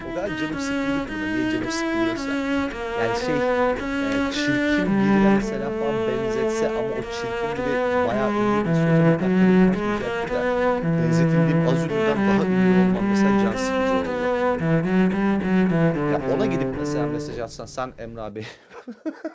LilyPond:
\new Staff \with { instrumentName = "cello" } { \time 4/4 \tempo 4 = 111 e'8 dis'8 cis'4 dis'4 e'4 | cis'4 ais4 b4 cis'4 | d'4 g4 a2~ | a4 ais4 b4 gis4 |
e4 fis4 gis8 ais8 b4 | e2 a8 g8 fis4 | g4 c'4 b4 e8 fis8 | g8 fis8 e8 d8 c4 d4 | }